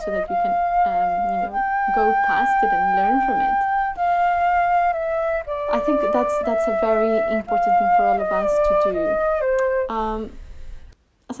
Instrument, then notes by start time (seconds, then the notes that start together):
flute
0.00 D#5
0.26 F5
1.49 G5
3.96 F5
4.92 E5
5.46 D5
6.43 E5
7.47 F5
8.18 D#5
8.43 D5
8.93 D#5
9.40 C5